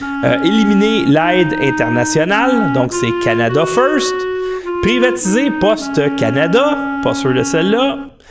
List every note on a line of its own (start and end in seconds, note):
0.00 1.14 C#4
1.15 2.28 D#4
2.28 2.86 C#4
2.90 3.46 F4
3.46 4.61 F#4
4.62 5.20 F4
5.20 5.77 D#4
5.77 8.08 C#4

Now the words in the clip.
Euh, éliminer l'aide internationale, donc c'est Canada First. Privatiser Poste Canada, pas sûr de celle-là.